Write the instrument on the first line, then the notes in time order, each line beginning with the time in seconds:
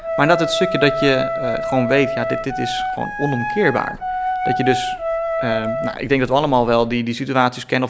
flute
0.00 E5
2.47 F#5
2.96 G#5
3.98 F#5
4.97 E5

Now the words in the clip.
Maar dat het stukje dat je eh, gewoon weet, ja, dit, dit is gewoon onomkeerbaar. Dat je dus, ehm, nou, ik denk dat we allemaal wel die, die situaties kennen